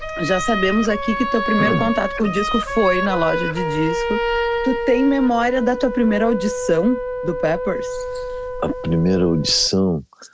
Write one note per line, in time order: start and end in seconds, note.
0.00 0.88 D#5
0.88 2.21 C#5
2.23 2.66 D#5
2.66 3.09 C#5
3.09 3.53 B4
3.55 5.30 A#4
5.30 9.67 B4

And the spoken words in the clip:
já sabemos aqui que teu primeiro contato com o disco foi na loja de disco. Tu tem memória da tua primeira audição do Peppers? A primeira audição?